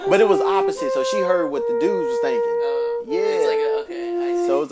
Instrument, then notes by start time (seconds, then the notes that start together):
horn
0.02 G4
0.76 C5
1.54 A#4
3.07 A4
3.88 F4